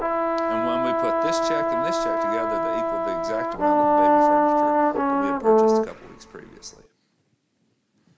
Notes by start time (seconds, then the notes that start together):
0.00 E4
3.59 D4
4.96 C#4
5.41 A3